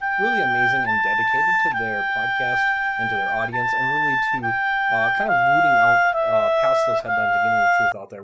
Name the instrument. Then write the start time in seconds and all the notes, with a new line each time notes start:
clarinet
0.00 G5
0.85 A5
1.72 G5
3.51 A5
4.41 G5
5.27 F5
6.13 E5
7.06 F5